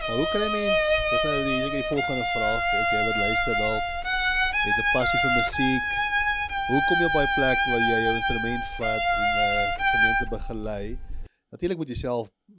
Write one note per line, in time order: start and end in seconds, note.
0.00 1.95 D#5
1.96 4.04 F5
4.04 4.52 F#5
4.52 5.00 G#5
5.00 5.49 F5
5.52 6.49 G#5
6.49 8.80 G5
8.82 9.78 F5
9.78 10.27 G5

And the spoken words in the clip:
Maar hoe kry mens? Dis nou die seker die volgende vraag. Ook jy wat luister dalk het 'n passie vir musiek. Hoe kom jy op daai plek waar jy jou instrument vat en 'n uh, gemeente begelei? Natuurlik moet jy self